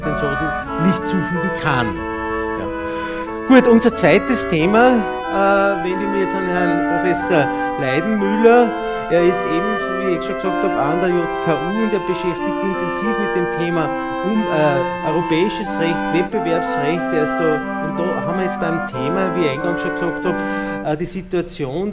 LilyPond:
<<
  \new Staff \with { instrumentName = "flute" } { \time 4/4 \tempo 4 = 92 d''4 cis''4 b'4 cis''4 | b'4 cis''4 e''4 fis''4 | g''4 a''4 f''4 g''4 | e''8 a''8 f''2 e''4 |
f''4 g''4 a''2 | g''2 a''2 | g''4 f''4 e''4 d''4~ | d''4 c''2 b'4 | }
  \new Staff \with { instrumentName = "oboe" } { \time 4/4 fis'4 e'8 a'4 gis'8 a'4 | b'4 a'4 cis''4 b'4~ | b'4 a'2 g'4~ | g'4 c''4 d''4. c''8~ |
c''8 b'8 c''2 d''4~ | d''4 c''2. | b'4 a'4 g'4. a'8 | g'8 f'8 e'4 fis'4 g'4 | }
  \new Staff \with { instrumentName = "clarinet" } { \time 4/4 a8 b8 cis'8 d'8 e'2~ | e'2 a'8 g'8 fis'4 | e'2 d'2 | c'8 d'8 e'8 a'8 g'2 |
f'4 g'4 f'2~ | f'4 e'4 f'4 e'4 | d'4 c'2. | b4 c'4 d'2 | }
  \new Staff \with { instrumentName = "bassoon" } { \time 4/4 fis8 gis8 a4 e4 a4 | gis4 a8 b8 cis'4 dis'4 | e'4 cis'4 d'4 b4 | c'8 b8 a4 b4 c'4 |
d'4 e'4 f'8 e'8 d'8 c'8 | ais4 c'4 f2 | g4 a8 b8 c'4 g4~ | g4 a4 d4 g4 | }
>>